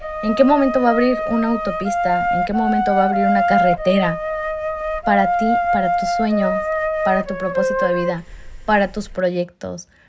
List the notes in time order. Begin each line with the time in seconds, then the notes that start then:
0.00 D#5
1.84 F5
2.51 F#5
3.13 F5
3.76 D#5
5.02 F5
6.28 D#5
7.25 C#5
7.53 C5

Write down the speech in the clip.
en qué momento va a abrir una autopista, en qué momento va a abrir una carretera para ti, para tus sueños, para tu propósito de vida, para tus proyectos,